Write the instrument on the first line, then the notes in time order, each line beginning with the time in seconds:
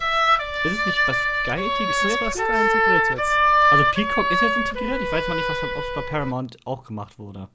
oboe
0.00 E5
0.38 D5
1.56 C#5
2.37 A4
3.17 D5
3.94 C#5
4.74 B4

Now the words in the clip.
Ist es nicht bei Sky integriert? Ist das bei Sky integriert jetzt? Also Peacock ist jetzt integriert. Ich weiß mal nicht, ob es bei Paramount auch gemacht wurde.